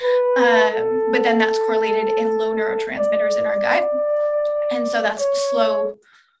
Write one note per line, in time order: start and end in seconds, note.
0.00 0.71 B4
0.71 2.93 A4
2.96 5.16 D5
5.16 5.91 C#5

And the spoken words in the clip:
Um, but then that's correlated in low neurotransmitters in our gut. And so that's slow,